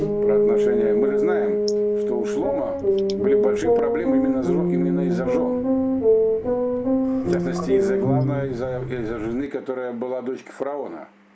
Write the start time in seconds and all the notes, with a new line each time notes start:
0.00 G#3
2.42 C#4
2.82 G3
3.19 G#3
3.63 A#3
4.03 C4
4.43 F3
5.24 B3
5.63 C4
6.01 A3
6.44 B3
6.84 C4
7.25 F3
7.68 G3
8.04 C3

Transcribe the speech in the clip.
про отношения. Мы же знаем, что у Шлома были большие проблемы именно, именно из-за жен. В частности, из-за главного, из-за, из-за жены, которая была дочкой фараона.